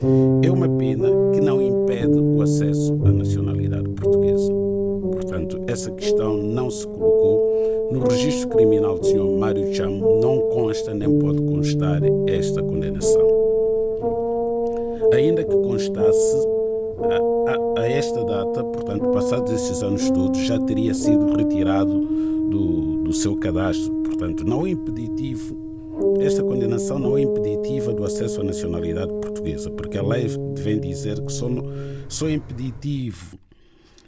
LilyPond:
\new Staff \with { instrumentName = "tuba" } { \time 4/4 \tempo 4 = 60 c4 g4 d4 g,4 | g4 fis4 gis4 a4 | b8 a8 g4 a4 d4 | g4 a4 ais4 a8 g8 |
a4 ais2 b4 | c'4 d'4 dis'2~ | dis'2 g4 gis4~ | gis2 cis2 | }